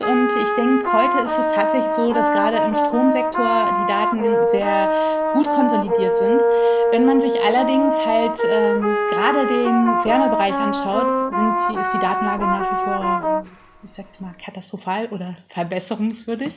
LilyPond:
\new Staff \with { instrumentName = "trombone" } { \time 4/4 \tempo 4 = 143 gis'2 f'4 dis'4~ | dis'4 d'4 dis'8 d'8 dis'4 | f'2 ais4 dis'4~ | dis'4 d'4 ais2~ |
ais2 dis'2 | ais'4 gis'2 fis'8 f'8 | dis'4 cis'4 c'4 f'4 | fis'4. f'8 fis'4 f'8 dis'8 | }